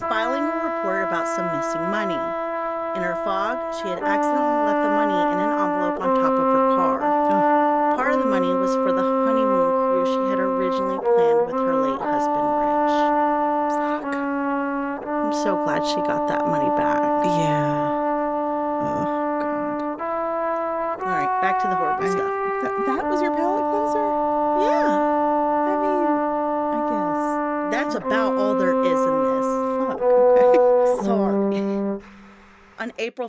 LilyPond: \new Staff \with { instrumentName = "trombone" } { \time 4/4 \tempo 4 = 60 e'1 | d'2 c'4 d'4 | c'2. ais8 c'8 | d'2 cis'4 d'4~ |
d'1 | e'4 fis'4 g'4 d'4~ | d'1 | c'2 b4 g4 | }